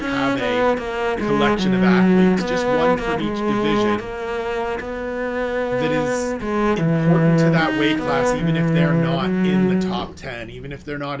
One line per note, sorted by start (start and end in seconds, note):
0.00 0.39 C#4
0.39 0.77 B3
0.77 1.17 A#3
1.20 1.58 G#3
1.58 2.38 F#3
2.40 2.98 B3
2.98 3.18 A#3
3.20 3.99 G#3
3.99 4.79 A#3
4.80 6.40 B3
6.41 6.77 G#3
6.77 7.57 E3
7.59 7.98 D#4
7.98 8.38 B3
8.39 9.18 E3
9.18 9.98 F#3